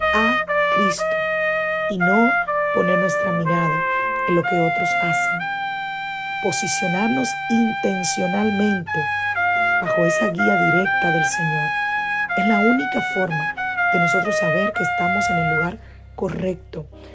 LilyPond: \new Staff \with { instrumentName = "trumpet" } { \time 4/4 \tempo 4 = 122 dis''4 d''4 dis''2 | f''4 d''2 c''4~ | c''4 f''2 g''4~ | g''1~ |
g''2 gis''4 f''4 | dis''4 f''4 g''4 gis''4~ | gis''4 f''4 fis''4 gis''8 fis''8 | f''4 dis''4 f''2 | }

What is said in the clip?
a Cristo y no poner nuestra mirada en lo que otros hacen. Posicionarnos intencionalmente bajo esa guía directa del Señor es la única forma de nosotros saber que estamos en el lugar correcto